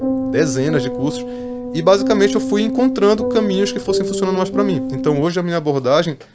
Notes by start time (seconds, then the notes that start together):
0.00 C4
0.67 B3
1.98 C4
3.18 B3
3.88 G3
4.52 C4